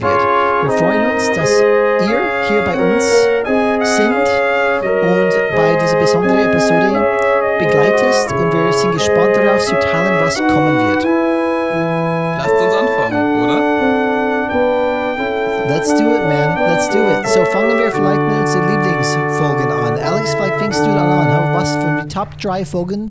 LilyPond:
<<
  \new Staff \with { instrumentName = "trumpet" } { \time 4/4 \tempo 4 = 87 cis''4 dis''2 f''4 | fis''4 gis''8 fis''8 f''4 dis''4~ | dis''4 gis''4 e''8. dis''4~ dis''16 | cis''4 dis''4 e''4 fis''4 |
gis''2 a''4 fis''4~ | fis''4 g''2 fis''4 | g''8 fis''8 e''4 d''2~ | d''4 e''4 fis''2 | }
  \new Staff \with { instrumentName = "horn" } { \time 4/4 gis'4. ais'8 c''4 cis''4~ | cis''4 dis''4 cis''2 | c''4 dis''4 cis''4 c''4 | gis'4 c''4 cis''4 b'4~ |
b'2 cis''4 a'4~ | a'4 b'4 a'2 | d''8 b'8 cis''4 a'2~ | a'1 | }
  \new Staff \with { instrumentName = "trombone" } { \time 4/4 f'4 dis'4 gis'2 | ais'4 gis'2 ais'4 | gis'2.~ gis'8 fis'8 | e'4 gis'2 fis'4 |
e'2. d'4~ | d'2 e'4 d'4~ | d'4 a'8 g'8 fis'2~ | fis'4 e'4 d'2 | }
  \new Staff \with { instrumentName = "tuba" } { \time 4/4 cis'4 c'4 gis4 cis'4 | c'8 ais8 c'4 cis'4 fis4 | gis4 c'4 cis'4 gis4 | cis4 gis4 cis'4 dis'4 |
e'4 e4 a4 d'4 | c'4 b4 cis'4 d'8 cis'8 | b8 g8 a4 d2~ | d4 cis4 d2 | }
>>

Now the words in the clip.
wird. Wir freuen uns, dass ihr hier bei uns sind und bei dieser besonderen Episode begleitest und wir sind gespannt darauf zu teilen, was kommen wird. Lasst uns anfangen, oder? Let's do it, man. Let's do it. So fangen wir vielleicht mit unseren Lieblingsfolgen an. Alex, vielleicht fängst du dann an. Was von den Top 3 Folgen